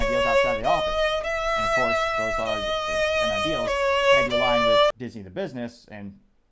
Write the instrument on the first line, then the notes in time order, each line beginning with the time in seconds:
violin
0.00 C#5
0.64 D#5
1.23 E5
2.45 D#5
3.67 C#5
4.30 D5